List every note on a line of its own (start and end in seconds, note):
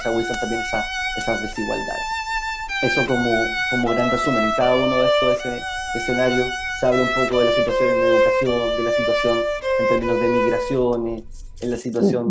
0.00 1.54 F#5
1.55 2.68 A5
2.68 3.07 G5
3.08 3.85 F#5
3.86 4.60 E5
4.60 5.37 D5
5.38 6.91 F#5
6.91 7.30 E5
7.33 7.67 D5
7.67 8.44 C5
8.45 9.61 D5
9.62 10.00 C5
10.01 10.78 B4